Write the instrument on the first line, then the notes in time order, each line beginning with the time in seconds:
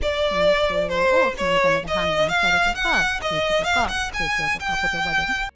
violin
0.01 D5
0.88 C5
1.37 C#5
1.87 D#5
2.29 F5
2.74 F#5
3.21 D#5
3.63 F5
3.88 F#5
4.13 G#5
4.59 G5